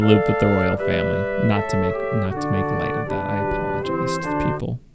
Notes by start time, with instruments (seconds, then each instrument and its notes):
0.00 tuba A3, trombone A4, horn D5, trumpet F5
0.78 tuba G3, trombone B4, trumpet E5
1.53 tuba A3, trombone A4, horn C#5
1.93 trombone G4
2.29 tuba D3, trombone F#4, horn A4
2.35 trumpet D5
3.05 tuba G3, trombone D4, horn G4, trumpet B4
3.44 tuba F#3
3.83 tuba E3, trombone C4, trumpet C5
4.22 tuba D3, trombone D4, horn F#4